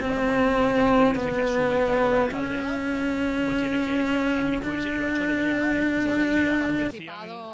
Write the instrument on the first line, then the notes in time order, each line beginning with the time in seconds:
cello
0.00 C4
1.14 B3
2.31 C#4
4.62 D4